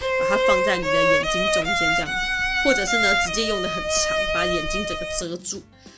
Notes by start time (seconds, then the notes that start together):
0.01 C5
0.82 C#5
1.23 D#5
1.64 F5
2.05 F#5
2.87 F5
3.26 D#5